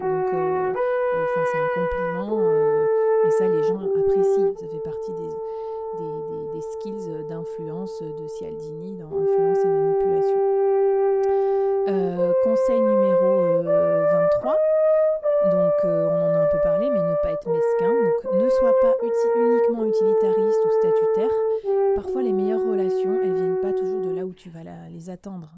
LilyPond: \new Staff \with { instrumentName = "horn" } { \time 4/4 \tempo 4 = 79 fis'4 b'2 a'4~ | a'4 g'4 a'2~ | a'1 | g'1 |
c''2 d''4 dis''4 | d''2. ais'4 | c''4 ais'4 a'2~ | a'8 g'8 fis'2. | }